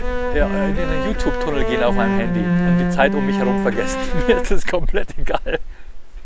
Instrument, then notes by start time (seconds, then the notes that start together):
cello
0.00 B3
0.39 G3
0.75 C4
1.15 B3
1.50 A3
1.86 G3
2.22 F3
2.98 G3
3.74 C4
4.08 B3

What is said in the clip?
in den YouTube-Tunnel gehen auf meinem Handy und die Zeit um mich herum vergessen. Mir ist das komplett egal.